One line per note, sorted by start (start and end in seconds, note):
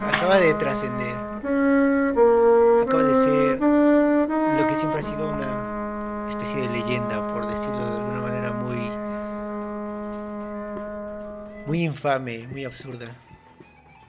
0.00 1.41 G#3
1.42 2.14 C#4
2.15 2.85 A#3
2.85 3.56 C4
3.59 4.28 D4
4.28 4.99 D#4
5.01 11.77 G#3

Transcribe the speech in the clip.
Acaba de trascender. Acaba de ser lo que siempre ha sido una especie de leyenda, por decirlo de alguna manera muy muy infame, muy absurda.